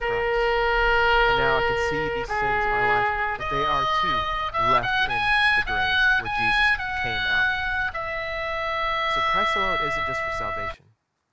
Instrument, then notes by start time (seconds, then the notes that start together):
oboe
0.00 A#4
2.28 G#4
3.39 D#5
4.52 E5
4.82 F#5
5.08 G#5
5.66 F#5
6.24 G#5
6.78 F#5
7.93 E5